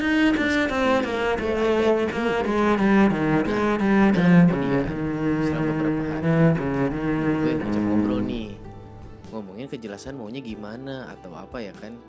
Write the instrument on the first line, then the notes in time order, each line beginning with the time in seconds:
cello
0.00 D#4
0.37 D4
0.69 C4
1.03 A#3
1.38 A3
2.11 A#3
2.45 G#3
2.78 G3
3.10 D#3
3.45 G#3
3.79 G3
4.15 F3
4.51 C#3
4.86 D#3
6.22 E3
6.58 C#3
6.91 D#3
7.63 G#2